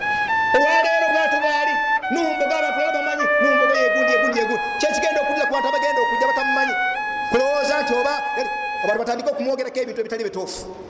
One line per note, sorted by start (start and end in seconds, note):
0.00 0.28 G#5
0.28 0.83 A5
0.83 1.41 G#5
1.41 1.99 A5
2.02 3.18 F#5
3.18 3.74 D5
3.74 4.32 D#5
4.35 5.51 G#5
5.53 6.39 A#5
6.39 6.68 G#5
6.68 6.95 F#5
6.95 8.98 G#5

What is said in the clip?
olwaleero bwato bwali numbogo abantu bala bamanyi numbogo yegundi yegundi yegundi kyekigenda okudira ku bantu abagenda okujja batamumanyi. Kulowooza nti oba abantu batandika okumwogerako ebintu ebitali bituufu.